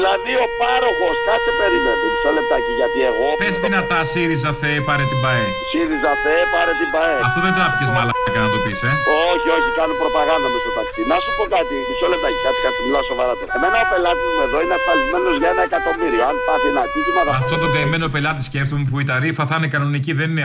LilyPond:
\new Staff \with { instrumentName = "oboe" } { \time 4/4 \tempo 4 = 107 ais'1~ | ais'1~ | ais'8 c''2 gis'4.~ | gis'8 fis'2 b'4 cis''8~ |
cis''8 ais'4 b'2 cis''8~ | cis''8 b'2.~ b'8 | fis'4 b'4 c''4 b'8 a'8 | g'8 a'8 b'4 cis''4 b'4 | }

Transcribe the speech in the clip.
Δηλαδή ο πάροχος, κάτσε περίμενε μισό λεπτάκι γιατί εγώ. Πες δυνατά, ΣΥΡΙΖΑ Θεέ, πάρε την ΠαΕ. ΣΥΡΙΖΑ Θεέ, πάρε την ΠαΕ. Αυτό δεν τράπηκες μαλάκα να το πεις, ε. Όχι, όχι, κάνω προπαγάνδα μες στο ταξί. Να σου πω κάτι, μισό λεπτάκι, κάτσε, κάτσε, μιλάω σοβαρά τώρα. Εμένα ο πελάτης μου εδώ είναι ασφαλισμένος για ένα εκατομμύριο. Αν πάθει ένα ατύχημα θα. Αυτό τον καημένο πελάτη σκέφτομαι που η ταρήφα θα είναι κανονική, δεν είναι.